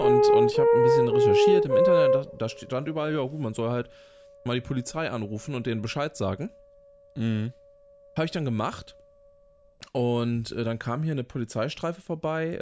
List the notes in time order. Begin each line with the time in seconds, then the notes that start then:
0.00 G#4
0.54 A#4
1.09 G#4
1.68 C5
2.25 C#5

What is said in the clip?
Und, und ich habe ein bisschen recherchiert im Internet, da, da stand überall, ja gut, man soll halt mal die Polizei anrufen und denen Bescheid sagen. Mhm. Habe ich dann gemacht. Und äh, dann kam hier eine Polizeistreife vorbei.